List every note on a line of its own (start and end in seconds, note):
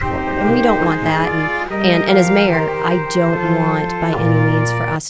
0.00 0.39 C4
0.00 1.25 D#4
0.00 0.84 G4
0.00 1.24 C5
0.39 0.80 A#3
0.84 1.67 G#3
0.84 1.68 G#4
1.24 1.66 F4
1.24 1.65 D5
1.66 2.09 G3
1.66 3.33 G4
1.66 3.31 A#4
1.66 2.07 D#5
2.07 2.49 F3
2.07 2.49 F5
2.49 3.30 D#3
2.49 4.16 C5
3.30 4.14 F3
3.30 4.96 F4
3.30 4.14 A4
4.15 4.96 A#2
4.15 4.96 A#4
4.15 4.96 D5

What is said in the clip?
forward. And we don't want that. And and and as mayor i don't want by any means for us